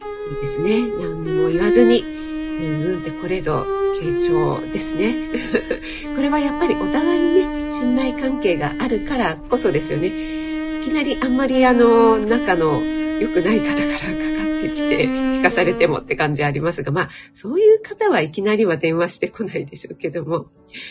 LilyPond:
\new Staff \with { instrumentName = "viola" } { \time 4/4 \tempo 4 = 120 gis'2~ gis'8 fis'8 f'4 | dis'2. g'4 | f'4 dis'2. | d'1~ |
d'2. dis'4~ | dis'2. c'4~ | c'8 d'8 dis'2 d'4 | dis'4. d'8 c'4 ais4 | }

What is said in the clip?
いいですね。何にも言わずに、うんうんってこれぞ傾聴ですね。これはやっぱりお互いにね、信頼関係があるからこそですよね。いきなりあんまりあの、仲の良くない方からかかってきて聞かされてもって感じありますが、まあ、そういう方はいきなりは電話してこないでしょうけども。